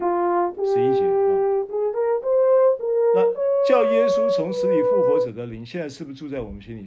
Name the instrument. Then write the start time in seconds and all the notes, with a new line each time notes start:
horn
0.00 F4
0.57 G4
1.69 G#4
1.94 A#4
2.22 C5
2.79 A#4
3.34 C#5
4.45 B4